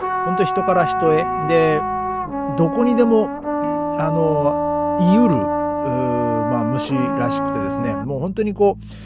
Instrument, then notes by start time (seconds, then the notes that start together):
trombone
0.00 F#4
2.28 C#4
3.42 D4
6.90 C#4